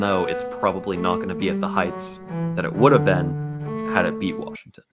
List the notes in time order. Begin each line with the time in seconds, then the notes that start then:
0.00 B3
0.95 A3
1.40 G3
1.84 F#3
2.29 E3
2.75 D3
3.66 A3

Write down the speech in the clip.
though it's probably not going to be at the heights that it would have been had it beat Washington?